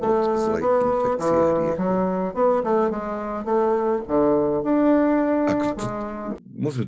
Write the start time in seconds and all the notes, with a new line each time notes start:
0.00 A3
0.60 B3
1.18 E3
1.77 F#3
2.33 B3
2.63 A3
2.90 G#3
3.44 A3
4.07 D3
4.63 D4
5.76 G#3